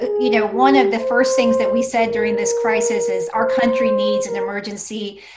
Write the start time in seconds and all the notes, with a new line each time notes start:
0.00 G#4
0.49 G4
0.95 C5
1.94 A#4
3.33 C5
4.27 A#4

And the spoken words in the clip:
you know, one of the first things that we said during this crisis is our country needs an emergency